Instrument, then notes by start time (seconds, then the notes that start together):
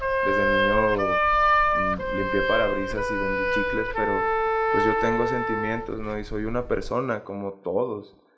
oboe
0.00 C5
0.97 D5
1.98 C5
2.95 B4
3.93 A4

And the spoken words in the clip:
desde niño limpié parabrisas y vendí chicles, pero pues yo tengo sentimientos, ¿no? Y soy una persona como todos.